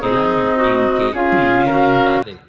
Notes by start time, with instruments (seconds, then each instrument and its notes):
0.00 bassoon C4, oboe D#4, clarinet G#4, flute D#5
0.55 clarinet F#4
1.13 bassoon C#4, clarinet F4, oboe G#4, flute F5
1.66 clarinet F#4, oboe A#4